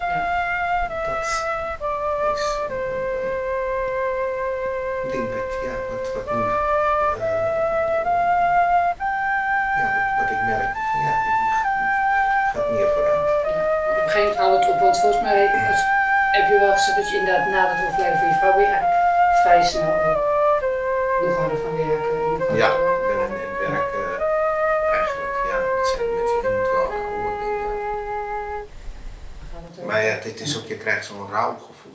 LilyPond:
\new Staff \with { instrumentName = "flute" } { \time 4/4 \tempo 4 = 67 f''4 e''4 d''4 c''4~ | c''2. d''4 | e''4 f''4 g''2 | a''4 g''4 d''4 dis''4 |
f''4 g''2 gis''4 | g''4 f''4 dis''8 d''8 c''4 | ais'4 c''4 cis''4 dis''4 | cis''8 c''8 ais'8 c''8 gis'2 | }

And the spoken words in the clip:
Ja. En dat is een, een, een ding wat, ja, wat, wat nu, eh, ja, wat, ik merk, van ja, je, gaat meer vooruit. Ja, maar op een gegeven moment houdt het op, want volgens mij als- heb je wel gezegd dat je inderdaad na het overlijden van je vrouw je eigenlijk vrij snel ook nog harder gaan werken en nog harder Ja, doorgegaan. ik ben in, in het werk eh, eigenlijk, ja, dat zijn de mensen, je moet wel rouwen. Ik denk, ja. Maar ja, dit is ook, je krijgt zo'n rouwgevoel.